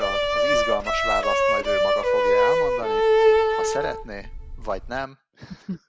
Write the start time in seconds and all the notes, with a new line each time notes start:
0.00 D5
0.85 E5
1.22 C#5
1.64 D5
2.03 B4
2.81 A4